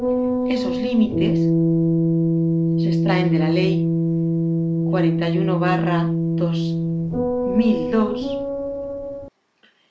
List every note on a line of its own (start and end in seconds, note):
0.00 1.09 B3
1.12 7.12 E3
7.13 8.21 B3
8.21 9.28 C#4